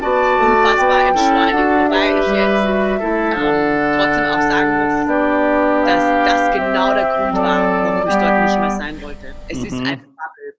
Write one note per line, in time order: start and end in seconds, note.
0.00 0.37 B3
0.00 1.13 F#4
0.00 1.13 D5
0.00 0.75 A5
0.37 0.75 A3
0.76 1.14 B3
0.76 1.50 G5
1.13 1.51 C#4
1.13 1.50 E4
1.13 1.89 A4
1.50 2.26 D4
1.50 1.89 F#4
1.50 1.88 F#5
1.88 2.62 G4
1.88 2.99 B4
1.88 3.38 E5
2.26 3.01 G3
2.62 3.00 F#4
2.99 3.37 A3
2.99 3.35 E4
2.99 5.05 A4
3.35 5.05 D3
3.35 6.54 D4
3.35 5.08 F#5
5.05 6.55 B3
5.05 7.33 G4
5.05 5.82 D5
5.82 6.57 F5
6.54 8.04 C4
6.54 7.31 C4
6.54 7.32 E5
7.31 8.06 F#3
7.31 8.06 A4
7.31 8.83 D5
8.06 8.83 G3
8.06 8.81 B3
8.06 8.81 G4